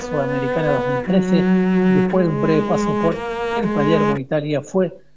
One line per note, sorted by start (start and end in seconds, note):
0.00 1.03 B3
1.06 2.10 F#3
2.11 3.12 G#3
3.12 3.63 A#3
3.63 4.15 G#3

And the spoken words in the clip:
Sudamericana 2013. Después de un breve paso por el Palermo, Italia, fue